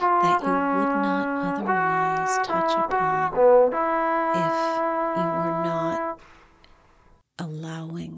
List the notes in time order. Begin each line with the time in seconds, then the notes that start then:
0.00 F4
0.41 C#4
1.67 F#4
2.48 E4
2.90 F#4
3.35 B3
3.72 E4